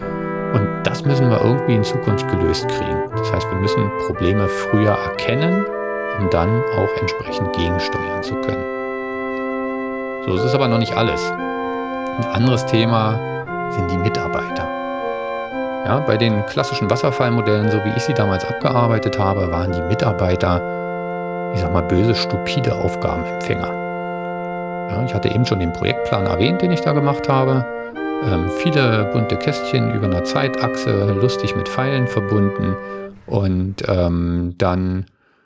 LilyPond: <<
  \new Staff \with { instrumentName = "trumpet" } { \time 4/4 \tempo 4 = 58 e'4 g'2 c''4 | d''4 e''8 d''8 c''4 d''4 | e''2 f''4 g''4~ | g''4 f''4 g''2 |
f''4 g''4 e''4 f''4~ | f''1~ | f''2. g''4 | f''4 dis''4 d''2 | }
  \new Staff \with { instrumentName = "horn" } { \time 4/4 b4 e'8 fis'8 g'4 a'4 | b'2 a'4 g'4~ | g'2 c''8 a'8 ais'8 c''16 d''16 | c''8 ais'8 gis'4 cis''4 c''4 |
gis'4 cis''4 c''2~ | c''1~ | c''4 d''2 ais'8 c''8 | d''4 c''4 b'2 | }
  \new Staff \with { instrumentName = "trombone" } { \time 4/4 g4 b4 e'8 d'8 e'8 c'8 | g'8 f'8 e'2 d'4 | c'2~ c'8 f'4. | e'4 f'2 e'4 |
f'4 ais'4 g'4 a'4~ | a'1~ | a'4 ais'2 g'4~ | g'1 | }
  \new Staff \with { instrumentName = "tuba" } { \time 4/4 e2 c8 b,8 a,8 a8 | g4 gis4 a4 b4 | c'2 a8 f8 c'4 | c4 f4 c'8 ais8 c'8 cis'8~ |
cis'4 ais4 c'4 f4~ | f1~ | f4 ais8 c'8 d'8 ais8 dis'4 | b4 c'4 g2 | }
>>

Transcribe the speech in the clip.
Und das müssen wir irgendwie in Zukunft gelöst kriegen. Das heißt, wir müssen Probleme früher erkennen, um dann auch entsprechend gegensteuern zu können. So, es ist aber noch nicht alles. Ein anderes Thema sind die Mitarbeiter. Ja, bei den klassischen Wasserfallmodellen, so wie ich sie damals abgearbeitet habe, waren die Mitarbeiter, ich sag mal, böse, stupide Aufgabenempfänger. Ja, ich hatte eben schon den Projektplan erwähnt, den ich da gemacht habe. Ähm, viele bunte Kästchen über einer Zeitachse, lustig mit Pfeilen verbunden. Und ähm, dann